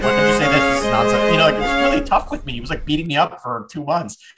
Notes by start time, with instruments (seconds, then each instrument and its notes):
0.00 cello G#3, viola G#4, violin C5 F#5
0.39 cello C#4, violin C#5 F5
0.81 cello G#3, violin C5 D#5
1.59 violin C#5 F5
1.65 cello C#4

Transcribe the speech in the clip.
When did you say this? This is nonsense. You know, like it was really tough with me. He was like beating me up for two months.